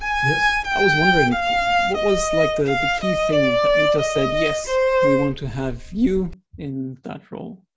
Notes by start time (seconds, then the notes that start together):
0.00 G#5
0.64 G5
1.31 F5
1.94 D#5
2.67 F5
3.01 D#5
3.32 D5
3.97 D#5
4.66 C5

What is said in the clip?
Yes. I was wondering, what was like the the key thing that Meta said? Yes, we want to have you in that role.